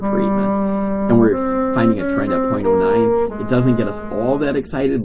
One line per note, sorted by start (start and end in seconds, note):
0.00 1.30 G3
1.30 1.96 C4
1.97 2.25 C#4
2.25 2.58 C4
2.63 3.28 A#3
3.28 4.59 G#3